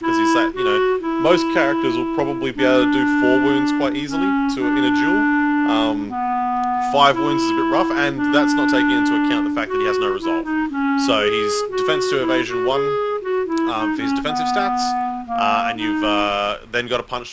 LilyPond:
\new Staff \with { instrumentName = "clarinet" } { \time 4/4 \tempo 4 = 118 e'4 fis'4 e'2~ | e'4 d'2. | cis'4 d'2. | b2 e'2 |
d'2. fis'4 | e'8 dis'8 cis'4 gis'4 fis'4 | e'8 fis'8 gis'4 fis'8 e'8 dis'8 cis'8 | b2 ais4 dis'4 | }